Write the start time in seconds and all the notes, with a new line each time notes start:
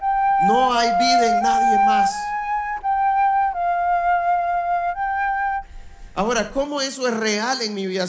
0.00 G5
0.72 F5
1.40 G5
2.09 G#5
2.82 G5
3.53 F5
4.94 G5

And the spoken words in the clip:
No hay vida en nadie más. Ahora, ¿cómo eso es real en mi vida?